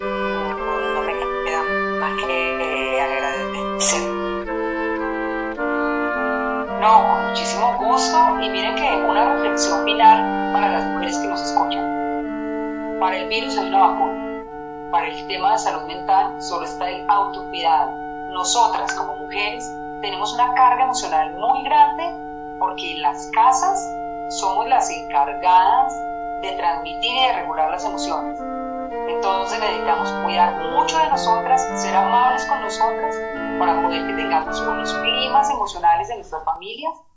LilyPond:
<<
  \new Staff \with { instrumentName = "flute" } { \time 4/4 \tempo 4 = 54 d''2 e''4 d''4 | c''4 d''4 e''4 f''8 e''8 | d''4 g''4 f''4 e''4~ | e''4 fis''2.~ |
fis''1~ | fis''4 f''2.~ | f''2. g''4 | f''4 e''2 d''4 | }
  \new Staff \with { instrumentName = "oboe" } { \time 4/4 b'8 c''8 d''4. c''4 ais'8 | a'8 g'8 f'4 ais'4 a'8 g'8 | f'4 ais'4 a'2~ | a'1~ |
a'1~ | a'1~ | a'2 ais'2 | a'2~ a'8 g'8 fis'4 | }
  \new Staff \with { instrumentName = "clarinet" } { \time 4/4 g'2.~ g'8 f'8 | e'4 d'8 c'8 ais4 c'4 | d'1 | cis'4 d'2.~ |
d'1~ | d'1~ | d'1~ | d'2 cis'4 a4 | }
  \new Staff \with { instrumentName = "bassoon" } { \time 4/4 g8 a8 b8 g8 c'4 g4 | a4 ais8 a8 g4 a4 | ais4 g4 d4 a4~ | a4 d2.~ |
d1~ | d1~ | d4 d'8 c'8 ais8 a8 g8 e8 | f8 g8 a4 a,4 d4 | }
>>